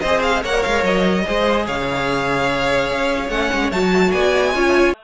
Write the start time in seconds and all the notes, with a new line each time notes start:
0.00 C4 G#4 C5 D#5
0.22 F5
0.42 A#3 A#4 C#5 F#5
0.62 G#3 F5
0.83 F#3 D#5
1.25 G#3 G#4 C5
1.66 C#3 C#5 F5
2.90 C#4
3.28 A3 C#4 F#5
3.53 G#3
3.71 F#3 F#4 A5
4.11 B3 D5 G#5
4.53 C#4 F4 C#5